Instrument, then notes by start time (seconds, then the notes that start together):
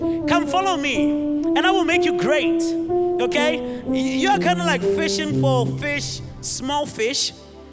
tuba
0.00 E4
0.21 D4
0.44 C#4
0.94 D4
1.41 E4
1.92 F4
2.40 E4
2.88 F4
3.35 B3
3.86 C4
4.33 F3
4.81 G3
5.29 C3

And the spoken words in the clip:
come follow me, and I will make you great. Okay? You're kind of like fishing for fish, small fish.